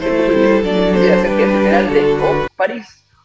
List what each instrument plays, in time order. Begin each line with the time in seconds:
0.00 cello A3, viola E4, violin A4 C5
0.32 cello G3
0.63 cello F#3, viola D4, violin D5
0.93 violin C5
1.23 cello G3, violin G4 B4
1.88 cello D3, violin F#4 A4
2.18 violin B4